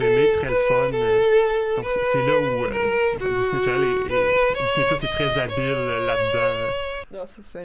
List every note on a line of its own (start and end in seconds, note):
0.00 0.45 A4
0.48 0.91 B4
0.91 1.82 A4
1.82 2.71 B4
2.71 3.16 A#4
3.20 4.09 F#4
4.09 4.54 B4
4.54 4.99 C#5
5.01 5.46 D#5
5.49 7.04 C#5